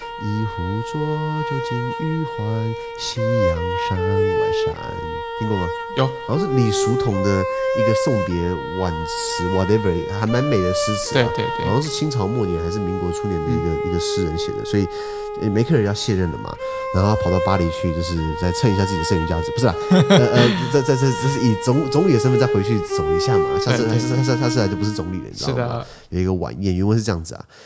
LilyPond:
\new Staff \with { instrumentName = "violin" } { \time 4/4 \tempo 4 = 76 ais'1 | c''8 ais'8 a'4 ais'2 | g'4 c''4. ais'4.~ | ais'4 d''4 ais'4 gis'4~ |
gis'1~ | gis'8 ais'8 c''2 ais'4~ | ais'4 gis'4 ais'4. gis'8~ | gis'4 g'4 dis'2 | }